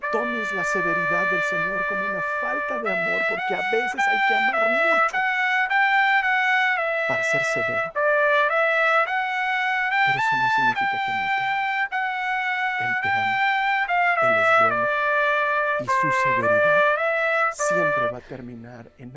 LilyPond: \new Staff \with { instrumentName = "trumpet" } { \time 4/4 \tempo 4 = 106 d''1~ | d''4 e''4 fis''4 g''4 | e''4 fis''4 g''4 fis''4 | e''2 d''4 e''4 |
fis''4. g''8 a''4 g''4~ | g''4 fis''2 g''4~ | g''8 f''8 e''4 d''2 | c''4 d''4 e''4 d''4 | }